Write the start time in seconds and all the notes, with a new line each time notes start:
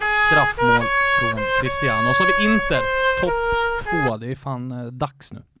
0.00 G#4
0.57 A#4
0.80 C#5
1.36 C5
1.64 C#5
2.73 C5
3.26 A#4
3.85 G#4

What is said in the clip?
straffmål från Cristiano. Och så har vi Inter, topp 2, det är fan eh, dags nu.